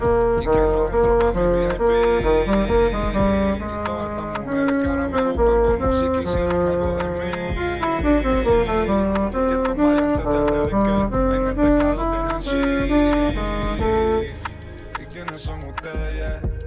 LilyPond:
\new Staff \with { instrumentName = "bassoon" } { \time 4/4 \tempo 4 = 135 ais4 dis4 ais4 f4 | ais4 dis8 g8 ais8 gis8 g4 | gis2 cis'4. c'8 | ais4 c'4 f2~ |
f4 f'8 e'8 d'8 c'8 ais8 a8 | g4 c'4 d'4 d4 | g4 c'4 d'4 e'4 | cis'4 d'4 gis4 a4 | }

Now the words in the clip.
¿Y quién los entró pa' mi VIP? Y todas estas mujeres que ahora me buscan como si quisieran algo de mí. Y estos maleantes de redes que en el teclado tienen chip. ¿Y quiénes son ustedes?